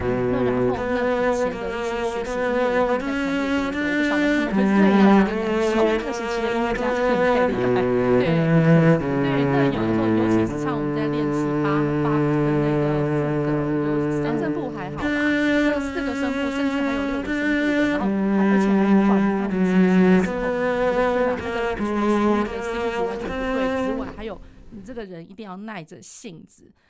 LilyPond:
\new Staff \with { instrumentName = "cello" } { \time 4/4 \tempo 4 = 80 b,4 b4 ais4 b4 | cis'4 d'4 g4 a4 | ais4 b4 b,4 e4 | cis4 a,4 d2~ |
d1 | d'4 cis'2 d'4 | g2 fis4 b4~ | b8 ais8 gis4 ais4 c'4 | }